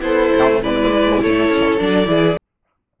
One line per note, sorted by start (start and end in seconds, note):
0.00 0.30 B3
0.00 0.59 E4
0.00 0.62 A4
0.00 0.61 C5
0.35 0.64 A3
0.62 1.22 G#3
0.62 1.79 E4
0.62 1.21 B4
0.62 1.22 D5
1.22 1.49 A3
1.22 2.09 A4
1.22 1.79 C#5
1.49 1.79 C#4
1.79 2.07 F#3
1.79 2.05 D4
1.79 2.37 D5
2.05 2.36 E3
2.05 2.34 E4
2.05 2.37 G#4